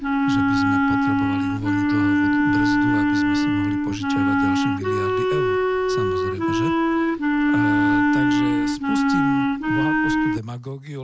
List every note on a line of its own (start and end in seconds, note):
0.00 1.60 C#4
1.61 3.99 D4
3.99 4.79 C#4
4.80 6.37 F#4
6.37 7.17 E4
7.18 8.78 D4
8.78 9.58 C#4
9.59 10.37 D#4